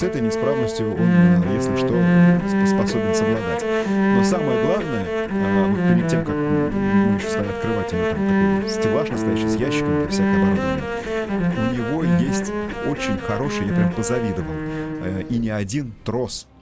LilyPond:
\new Staff \with { instrumentName = "cello" } { \time 4/4 \tempo 4 = 125 a2 f4 c4 | f4 g4 a4 ais8 a8 | g4 a4 ais8 a8 g4 | f8 e8 d4 g4 a8 ais8~ |
ais8 a8 g4 a4 a,4 | d4 g4 c'8 ais8 a8 g16 f16 | c'8 ais8 f8 g8 gis8 ais8 c'8 ais8 | gis8 f8 ais4 dis2 | }